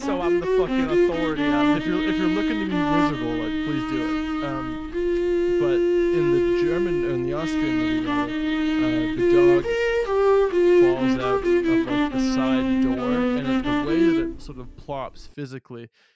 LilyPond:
\new Staff \with { instrumentName = "viola" } { \time 4/4 \tempo 4 = 134 cis'8 f'8 fis'8 c'8 f'8 dis'8 d'4 | dis'2 d'4 dis'4~ | dis'2. f'4~ | f'1~ |
f'8 dis'4. d'8 dis'4.~ | dis'8 f'4 ais'4 g'4 f'8~ | f'8 c'8 g'8 f'8 e'8 d'8 c'4~ | c'4 b4 c'8 d'8 e'4 | }